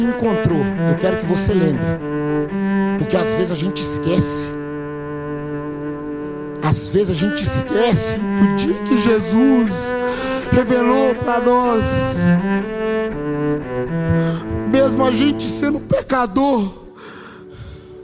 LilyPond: \new Staff \with { instrumentName = "cello" } { \time 4/4 \tempo 4 = 121 b8 a8 g8 e8 a8 g8 fis8 e8 | d4 g4 a4 d4~ | d1~ | d2~ d8 d'8 c'8 b8 |
a8 g4 gis4 a4 b8~ | b8 c'8 b8 a4 b4 c'8~ | c'8 f8 g8 a4 d4 b,8 | e4 a,2. | }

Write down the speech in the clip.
encontrou? Eu quero que você lembre, porque às vezes a gente esquece. Às vezes a gente esquece do dia que Jesus revelou para nós, mesmo a gente sendo pecador,